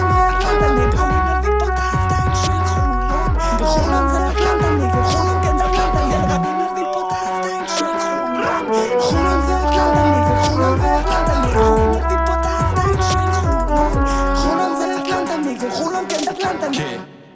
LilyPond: \new Staff \with { instrumentName = "trombone" } { \time 4/4 \tempo 4 = 125 fis'4 gis'4 fis'4 gis'8 fis'8~ | fis'2. e'8 dis'8 | cis'4 gis'4 fis'2~ | fis'1 |
e'2 a8 b8 cis'4 | d'2 c'8 d'8 e'4 | a4 e'4. fis'16 g'16 fis'4 | e'8 d'8 cis'2. | }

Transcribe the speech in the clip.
כן